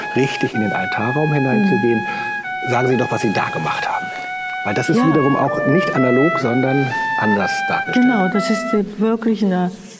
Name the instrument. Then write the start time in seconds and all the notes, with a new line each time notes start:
trumpet
0.00 G#5
0.52 F#5
0.99 G#5
2.43 F#5
2.90 G#5
3.91 F#5
4.95 C#5
5.46 D5
5.94 E5
6.43 F#5
6.67 G5
6.90 A5
7.39 G5
7.85 F#5
8.33 E5